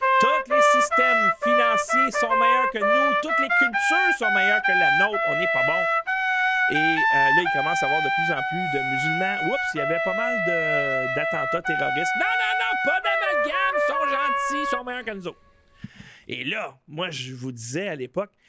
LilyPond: \new Staff \with { instrumentName = "trumpet" } { \time 4/4 \tempo 4 = 129 c''4 d''4 e''4 d''4 | e''8 d''8 c''4 d''4 e''8 f''8 | g''4 fis''4 g''4 e''4~ | e''4 fis''4. g''8 a''4 |
g''2 fis''2~ | fis''4 e''2.~ | e''4 fis''2. | e''8 d''8 cis''8 d''8 cis''2 | }